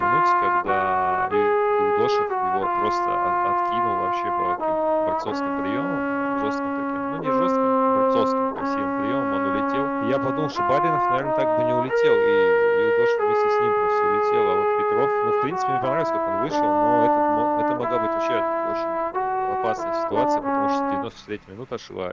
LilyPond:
\new Staff \with { instrumentName = "trombone" } { \time 4/4 \tempo 4 = 91 f'4 fis'4 gis'4. fis'8 | f'2. dis'4 | cis'2. c'4~ | c'4 cis'2. |
f'4 dis'4 ais'2 | gis'2.~ gis'8 fis'8 | e'4 d'2 e'4~ | e'4 fis'4 e'8 d'8 cis'4 | }